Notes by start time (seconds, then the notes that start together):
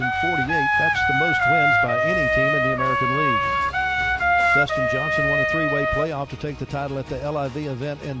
0.00 F#5
0.48 G#5
0.94 F#5
1.40 F5
1.87 D#5
2.77 C#5
3.72 F#5
4.19 F5
4.68 D#5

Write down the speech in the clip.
and 48. That's the most wins by any team in the American League. Dustin Johnson won a three-way playoff to take the title at the LIV event in